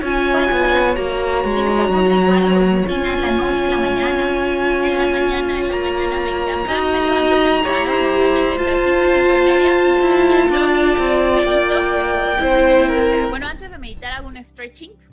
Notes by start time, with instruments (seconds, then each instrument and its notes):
0.00 cello C#4, viola F4, violin C#5 G#5
0.51 cello B3
0.95 cello A#3, viola F#4, violin A#5
1.44 cello G#3
1.88 cello F#3
2.85 cello C#4, viola F4, violin G#5
5.70 cello A#3, violin A#5
6.67 cello D#4, viola F#4, violin D#5
7.63 cello E4, viola G4, violin C#5
7.86 violin C5
8.56 viola F4, cello F4, violin A5
10.01 cello E4
10.49 cello D4, violin D5
10.98 cello C4
11.43 cello A#3, violin G5
12.37 cello C4, viola E4, violin C5
12.88 violin A#4